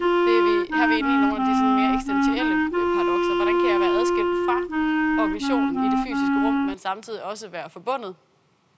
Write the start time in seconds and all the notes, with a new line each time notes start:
0.00 F4
0.69 D#4
0.99 C#4
1.35 C4
2.04 C#4
2.36 D#4
2.70 F4
4.68 D#4
5.38 C#4
5.71 C4
6.07 C#4